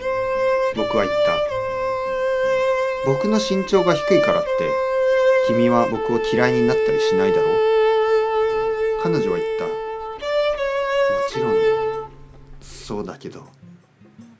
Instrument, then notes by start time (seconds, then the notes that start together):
violin
0.00 C5
0.76 D5
1.48 C5
3.72 D5
4.45 C5
5.93 A4
10.21 D5
10.57 C#5
11.32 A4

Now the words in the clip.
僕は言った。僕の身長が低いからって君は僕を嫌いになったりしないだろう？彼女は言った。もちろんそうだけど。